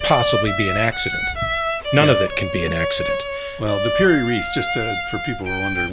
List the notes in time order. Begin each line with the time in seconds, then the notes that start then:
0.00 D5
0.44 E5
0.92 F#5
1.35 E5
1.84 D5
2.27 C#5
3.67 D5
4.07 F5
5.45 G5